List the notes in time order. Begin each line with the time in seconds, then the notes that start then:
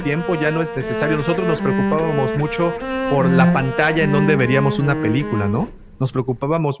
0.00 A#3
0.81 A3
1.19 A#3
1.38 A3
1.58 G3
2.00 A3
2.40 A#3
2.80 C4
3.18 F3
3.58 A#3
3.99 G3
4.40 G#3
4.78 D#3
5.20 G#3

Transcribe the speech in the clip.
tiempo ya no es necesario. Nosotros nos preocupábamos mucho por la pantalla en donde veríamos una película, ¿no? Nos preocupábamos